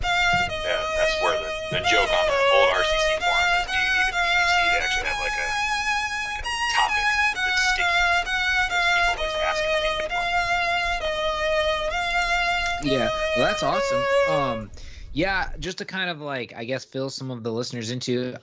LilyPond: \new Staff \with { instrumentName = "violin" } { \time 4/4 \tempo 4 = 131 f''4 dis''2. | f''8 dis''8 cis''4 dis''4 f''4 | fis''4 f''4. fis''8 gis''4~ | gis''2 ais''4 gis''4 |
fis''4 f''4 fis''4 f''4 | dis''2 f''2 | dis''2 f''2 | dis''2 cis''2 | }